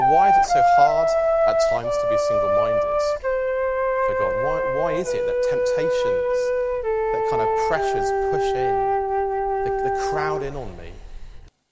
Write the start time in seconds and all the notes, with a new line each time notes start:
0.00 G5
0.48 F5
0.88 E5
1.82 D5
3.22 C5
5.04 B4
6.83 A4
7.74 G4